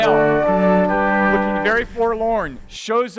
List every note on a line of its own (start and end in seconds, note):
0.00 0.44 D3
0.00 0.42 A3
0.00 0.46 F#4
0.00 0.87 D5
0.42 0.89 F#3
0.42 1.73 D4
0.42 0.88 A4
0.87 1.76 G3
0.87 1.75 G4
0.87 1.75 B4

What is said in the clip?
Elf, looking very forlorn, shows